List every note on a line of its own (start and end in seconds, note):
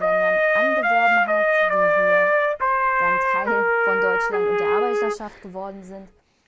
0.00 0.83 D#5
0.83 1.26 F5
1.27 1.70 D#5
1.70 2.57 D5
2.60 3.46 C5
3.46 4.32 A#4
4.32 5.19 G#4